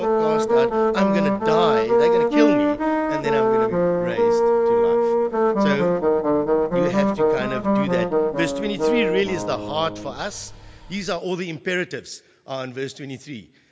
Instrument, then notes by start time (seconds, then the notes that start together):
bassoon
0.00 A3
0.47 A#3
0.69 A3
0.94 G3
1.38 A3
1.87 A#3
2.30 D4
2.78 D#4
3.23 A3
3.70 F3
4.15 A#3
5.31 A3
5.54 G3
5.78 F3
6.00 D#3
6.22 D3
6.45 D#3
6.70 F3
6.91 G3
7.16 D#3
7.39 G#3
7.63 G3
7.86 F3
8.09 D#3
8.31 C#3
8.77 D#3
9.23 G#2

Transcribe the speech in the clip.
cast out. I'm going to die. They're going to kill me, and then I'm going to be raised to life. So you have to kind of do that. Verse 23 really is the heart for us. These are all the imperatives uh, on verse 23.